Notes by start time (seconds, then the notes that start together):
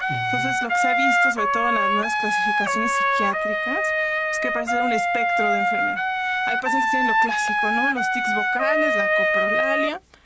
0.00 F#5
0.69 F5
1.36 C#5
2.02 G#5
2.66 C#5
3.32 D#5
4.66 F5
5.96 F#5
6.64 A5
7.27 G#5
7.96 F#5
8.59 D#5